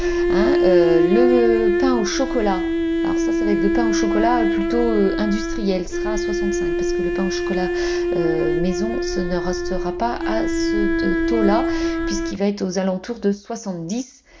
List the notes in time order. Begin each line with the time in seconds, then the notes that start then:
0.00 F4
2.12 E4
5.91 F4
10.19 E4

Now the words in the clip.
Hein. Euh, le pain au chocolat alors ça, ça va être le pain au chocolat plutôt euh, industriel, sera à 65 parce que le pain au chocolat euh, maison, ce ne restera pas à ce euh, taux-là puisqu'il va être aux alentours de 70